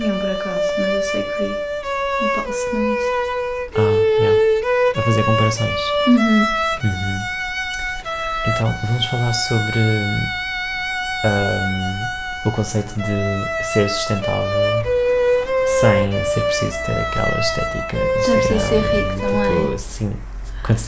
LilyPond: \new Staff \with { instrumentName = "violin" } { \time 4/4 \tempo 4 = 97 d''2. cis''4 | b'2 a'4. b'8 | cis''4 d''4 e''4 fis''4~ | fis''4 e''4 fis''2~ |
fis''1~ | fis''4 e''2 d''4 | b'4 c''4 d''4 e''4~ | e''4 c''4 d''4 b'4 | }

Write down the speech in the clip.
nenhum por acaso, mas eu sei que vi um post no Insta. Ah, yeah. A fazer comparações. Uhum. Uhum. Então, vamos falar sobre ahm, o conceito de ser sustentável sem ser preciso ter aquela estética de Sem Instagram. preciso ser rico tipo, também. Sim. Quando se